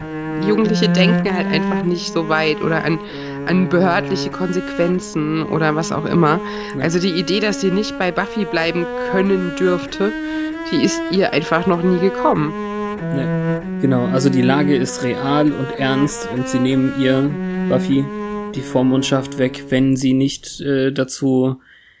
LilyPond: \new Staff \with { instrumentName = "cello" } { \time 4/4 \tempo 4 = 97 dis4 f4 g4 gis4~ | gis4 cis2 cis'4 | gis2. cis'4~ | cis'4 ais4 b4 cis'4 |
dis'4 e'4 ais4 b4 | gis4 e4 fis2 | b4 ais8 gis8 ais8 c'8 cis'4 | fis4 gis4 cis2 | }